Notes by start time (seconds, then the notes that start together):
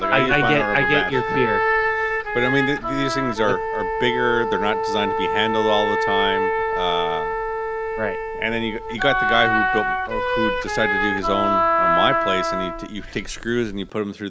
0.00 E4
0.28 F#4
0.58 G#4
1.12 A4
2.24 G#4
2.82 E4
3.35 A4
8.97 F#4
10.09 B4
10.66 G#4
11.21 E4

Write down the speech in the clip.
Like I, I, use I get I get mat. your fear. But I mean, th- these things are, are bigger. They're not designed to be handled all the time. Uh, Right. and then you you got the guy who built or who decided to do his own on my place, and you t- you take screws and you put them through